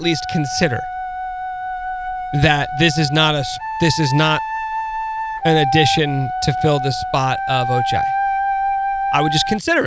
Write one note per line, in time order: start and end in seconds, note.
0.00 3.58 F#5
3.58 5.38 A5
5.39 5.99 G5
6.01 7.18 F#5
7.18 9.58 G5